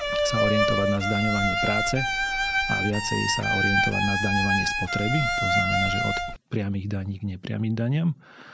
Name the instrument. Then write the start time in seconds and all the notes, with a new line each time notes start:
violin
0.00 D5
1.00 F5
1.94 G5
2.92 A#5
3.42 G5
3.91 G#5
4.86 F5